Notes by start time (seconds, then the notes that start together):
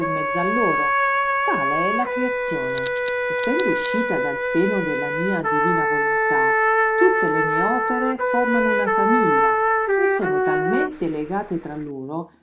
0.00 C#5
2.05 B4
5.43 A4
8.19 B4
8.86 A4
9.87 G4
10.22 F#4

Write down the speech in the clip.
in mezzo a loro. Tale è la creazione. Essendo uscita dal seno della mia divina volontà, tutte le mie opere formano una famiglia e sono talmente legate tra loro